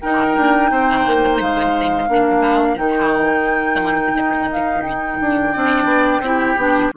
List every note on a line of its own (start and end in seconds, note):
0.00 2.07 D#4
0.00 0.36 D#4
0.00 0.70 A#4
0.00 1.38 G5
0.36 0.70 D4
0.70 1.05 C4
0.70 2.09 C5
1.06 1.41 A#3
1.41 2.08 G#3
1.41 2.76 F5
2.07 2.77 A#3
2.07 2.76 D4
2.07 5.52 A#4
2.76 4.13 D#3
2.76 5.52 D#4
2.76 4.49 G5
4.13 5.17 D#4
4.52 4.81 F5
4.81 6.88 G5
5.21 5.55 D4
5.52 5.84 C4
5.52 6.23 D4
5.52 6.21 D5
5.84 6.19 B3
6.20 6.55 C4
6.20 6.58 E4
6.20 6.92 G4
6.56 6.91 B3
6.56 6.92 D4